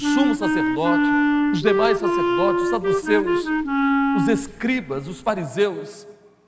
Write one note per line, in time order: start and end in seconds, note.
0.00 0.37 D4
0.37 0.78 D#4
0.82 1.62 D4
1.62 1.99 G4
1.99 2.80 F4
2.81 3.01 G4
3.02 3.22 D#4
3.23 3.42 F4
3.42 3.63 D#4
3.63 4.44 C#4